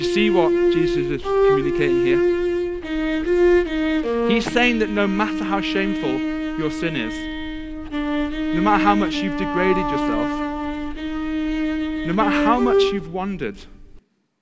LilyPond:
\new Staff \with { instrumentName = "viola" } { \time 4/4 \tempo 4 = 148 f'2. g'4 | f'2. dis'4 | f'4 dis'4 ais4 dis'4~ | dis'1~ |
dis'2.~ dis'8 d'8~ | d'8 dis'2 d'4.~ | d'2. dis'4~ | dis'2 d'4 g'4 | }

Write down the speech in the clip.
you see what Jesus is communicating here? He's saying that no matter how shameful your sin is, no matter how much you've degraded yourself, no matter how much you've wandered,